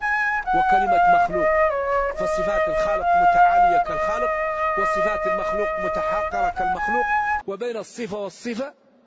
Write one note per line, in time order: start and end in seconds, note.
0.00 0.43 G#5
0.44 0.86 F#5
0.86 1.29 F5
1.29 1.70 D#5
1.70 2.13 C#5
2.14 2.99 D#5
2.99 3.84 F5
3.84 6.31 D#5
6.31 6.52 F5
6.54 6.76 F#5
6.76 7.40 G#5